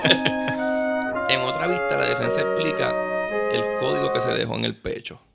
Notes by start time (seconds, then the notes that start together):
0.00 C4 D#4 D#5 G#5
0.57 F#5
1.12 C#4 F4 F5
1.65 G#4 C#5
2.21 F#3 A#4 D#5
2.79 D#4
3.28 G#3 G#4 C5
3.85 F#4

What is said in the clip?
en otra vista, la defensa explica el código que se dejó en el pecho.